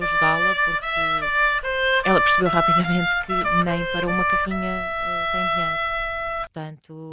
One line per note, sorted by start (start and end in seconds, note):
0.00 0.81 D5
0.81 1.21 E5
1.21 1.61 D5
1.63 2.03 C5
2.03 2.43 D5
2.44 2.82 E5
2.82 3.23 F5
3.28 3.43 E5
3.43 3.64 D5
3.66 4.07 C5
4.07 4.47 D5
4.50 6.47 E5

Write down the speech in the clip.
ajudá-la porque ela percebeu rapidamente que nem para uma carrinha uh, tem dinheiro. Portanto...